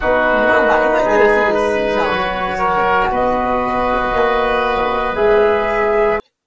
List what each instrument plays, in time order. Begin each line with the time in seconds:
0.00 tuba B3, trombone D#4, oboe F#4, flute B4
0.51 tuba A#3
1.05 tuba G#3, oboe G#4
1.53 oboe B4
2.02 tuba F#3, flute C#5
2.09 trombone F#4
2.58 oboe A#4
3.11 tuba B3, oboe B4, flute D#5
4.13 tuba A#3
5.15 tuba G#3, trombone G#4, flute E5